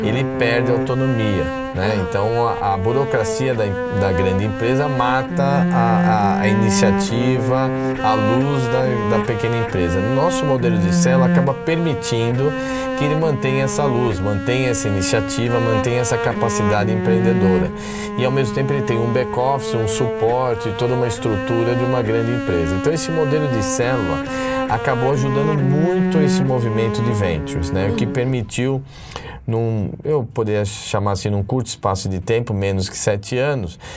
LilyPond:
\new Staff \with { instrumentName = "cello" } { \time 4/4 \tempo 4 = 68 c4 c'4 ais4 a4 | b4 c'4 f4 g4 | c4 c'8 ais8 gis8 ais8 c'4 | f4 ais4 c'4 gis4 |
cis'4. c'8 ais8 gis8 fis4 | gis2 a4 ais4 | c'4 cis'4 c'4 cis'8 c'8 | ais8 gis8 fis4 gis4 cis4 | }